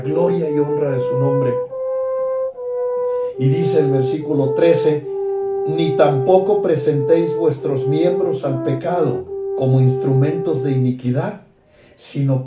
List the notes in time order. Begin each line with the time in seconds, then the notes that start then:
0.00 G4
0.41 A4
0.84 B4
1.69 C5
2.54 B4
3.34 G4
4.19 A4
5.01 G4
6.73 A4
7.59 G4
8.40 E4
8.83 F#4
9.26 G4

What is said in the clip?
gloria y honra de su nombre. Y dice el versículo 13, ni tampoco presentéis vuestros miembros al pecado como instrumentos de iniquidad, sino